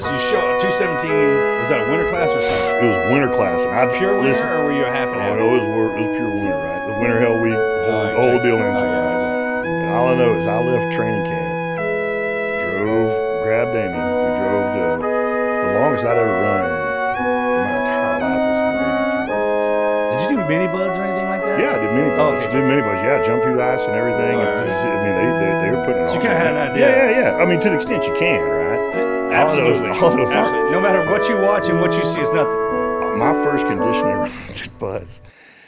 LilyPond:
<<
  \new Staff \with { instrumentName = "trumpet" } { \time 4/4 \tempo 4 = 56 dis''4 e''4 fis''8 e''8 dis''4~ | dis''4 gis''2 fis''4~ | fis''4 gis''2 e''4 | fis''2 dis''4 e''8 fis''8 |
gis''4 fis''4 gis''4 e''4~ | e''2 fis''4 gis''4 | fis''2 e''2 | d''2 cis''4 b'8 cis''16 d''16 | }
  \new Staff \with { instrumentName = "horn" } { \time 4/4 b'2 cis''4 b'4~ | b'2 cis''2 | b'1 | cis''4 b'2 cis''4 |
b'8 cis''8 dis''4 c''4 cis''4~ | cis''2 b'2~ | b'4. a'8 gis'4 fis'4~ | fis'4 b'8 gis'8 a'2 | }
  \new Staff \with { instrumentName = "trombone" } { \time 4/4 fis'4 gis'4 fis'2~ | fis'4 e'2. | dis'4 e'2.~ | e'4 dis'4 gis'4 fis'4~ |
fis'8 e'8 dis'8 cis'8 dis'4 e'8 fis'8 | gis'4 a'4 dis'4 e'4~ | e'4 dis'4 e'4 cis'4 | d'4 e'2 fis'8 d'8 | }
  \new Staff \with { instrumentName = "tuba" } { \time 4/4 b4 gis4 ais4 b4~ | b4 e'8 dis'8 cis'8 b8 a4 | b4 e2 gis4 | a4 b2 ais4 |
b4 c'4 gis4 cis'4~ | cis'8 b8 a4. gis8 fis8 e8 | b2 cis'4 ais8 fis8 | b8 a8 gis8 e8 a8 b8 d'8 b8 | }
>>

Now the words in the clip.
So you show two seventeen. Was that a winter class or summer? It was a winter class, and I Pure winter, or were you a half and Oh half? no, it was it was pure winter, right? The winter hell week, the whole, All right, the whole deal into Oh, it, right? right. And all I know is I left training camp, drove, grabbed Amy. We drove to the longest I'd ever run in my entire life was maybe three miles. Did you do mini BUD/S or anything like that? Yeah, I did mini Oh, BUD/S. okay, I did mini BUD/S. Yeah, jump through the ice and everything. Right. just- I mean, they, they they were putting it So on. you kinda had an idea. Yeah, yeah, yeah. I mean, to the extent you can, right? All I know is- Absolutely. all know is our- Absolutely. No matter what you watch and what you see, it's nothing. uh, my first conditioning run at BUD/S,